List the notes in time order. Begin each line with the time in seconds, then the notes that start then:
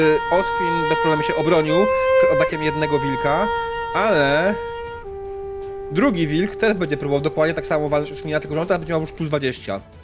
0.00 A#4
1.67 C5
2.52 A#4
5.02 G4